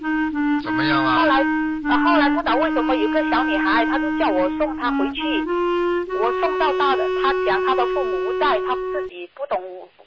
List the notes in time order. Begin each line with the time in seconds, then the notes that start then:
0.00 D#4
0.31 D4
0.63 D#4
1.81 D4
2.43 D#4
4.81 C#4
5.17 D#4
5.45 F4
6.06 F#4